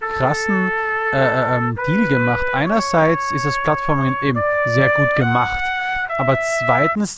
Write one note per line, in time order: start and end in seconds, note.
0.01 1.75 A4
1.76 2.63 B4
2.64 4.34 C#5
4.34 5.21 D5
5.21 6.08 F#5
6.08 6.95 E5